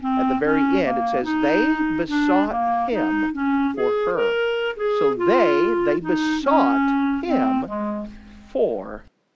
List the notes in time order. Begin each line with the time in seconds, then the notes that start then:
0.00 C4
0.42 C#4
0.83 A#3
1.22 D#4
2.07 D4
2.48 A#3
2.91 D#4
3.32 C#4
3.74 G#4
4.14 A#4
4.76 G#4
5.16 F4
6.00 D#4
6.41 C#4
7.24 C4
7.65 G#3